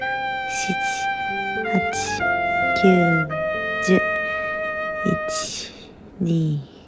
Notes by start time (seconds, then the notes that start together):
0.00 G5
1.64 F5
1.91 G5
2.05 G#5
2.19 F5
3.29 D#5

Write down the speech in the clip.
7 8 9 10 1 2